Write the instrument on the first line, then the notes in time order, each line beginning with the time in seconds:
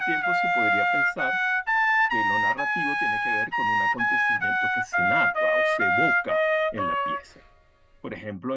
trumpet
0.00 F#5
0.22 F5
1.17 F#5
1.66 A5
2.09 A#5
2.57 G#5
3.51 A#5
3.97 G#5
4.40 F#5
4.92 F5
5.34 D#5
5.79 F5
6.28 D#5
6.77 C#5